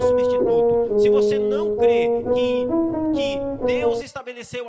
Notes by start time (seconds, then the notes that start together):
0.00 B3
0.45 A#3
0.88 G#3
1.77 A#3
2.25 B3
2.69 E4
2.92 D#4
3.13 C#4
3.61 B3
3.81 A#3